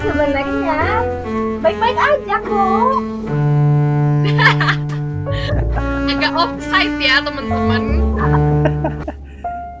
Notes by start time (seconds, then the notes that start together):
0.00 D4
0.39 C#4
0.83 B3
1.24 A3
1.63 G#3
2.47 A3
3.28 D3
5.76 C#4
6.59 D4
7.40 A3
8.20 D3